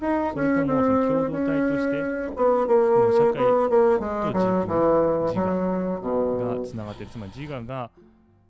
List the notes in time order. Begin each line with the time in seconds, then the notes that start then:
0.00 D#4
0.35 C#4
0.66 C4
1.31 C#4
2.36 B3
2.67 A#3
3.36 B3
3.69 A#3
3.99 G#3
4.33 F#3
4.67 E3
5.34 F#3
6.00 B2